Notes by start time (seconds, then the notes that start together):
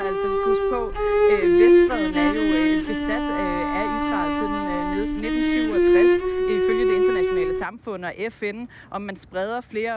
0.00 G4
0.95 G#4
1.41 F4
1.92 D#4
2.13 D4
2.34 D#4
2.86 D4
5.23 D#4
5.73 F4
6.19 F#4